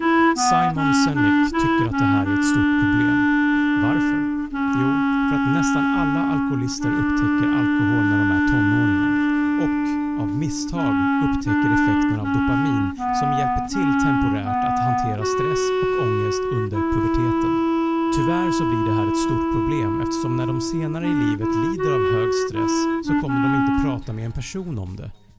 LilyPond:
\new Staff \with { instrumentName = "clarinet" } { \time 4/4 \tempo 4 = 80 e'8 b8 cis'8 d'8 e'8 cis'8 d'4~ | d'2 cis'2~ | cis'4 d'2.~ | d'2~ d'16 cis'4 d'8.~ |
d'16 cis'4 b4 cis'4 b8.~ | b16 fis'2 e'4.~ e'16~ | e'1 | d'8 e'8 fis'4 e'8. d'16 cis'4 | }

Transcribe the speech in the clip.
Simon Sinek tycker att det här är ett stort problem. Varför? Jo, för att nästan alla alkoholister upptäcker alkohol när de är tonåringar och av misstag upptäcker effekten av dopamin som hjälper till temporärt att hantera stress och ångest under puberteten. Tyvärr så blir det här ett stort problem eftersom när de senare i livet lider av hög stress så kommer de inte prata med en person om det.